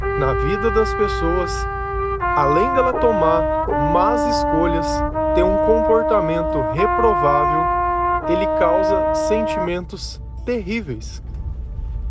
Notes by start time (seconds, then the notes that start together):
0.01 G4
2.20 F4
2.95 D#4
3.70 D4
5.12 D#4
6.77 F4
8.22 D#4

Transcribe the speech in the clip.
na vida das pessoas, além dela tomar más escolhas, ter um comportamento reprovável, ele causa sentimentos terríveis.